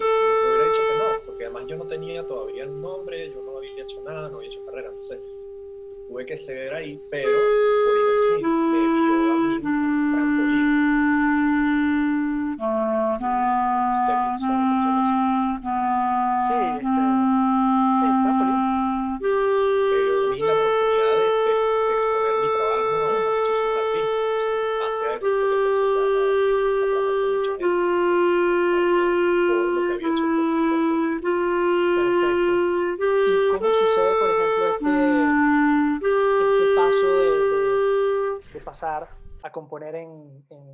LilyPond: \new Staff \with { instrumentName = "clarinet" } { \time 4/4 \tempo 4 = 50 a'4 g'2.~ | g'2 gis'4 e'4 | d'2~ d'8 a8 b4 | c'4 b4 c'2 |
g'4 a'2.~ | a'4 g'2 f'4~ | f'4 e'4 f'4. g'8 | a'4 d'4 g'2 | }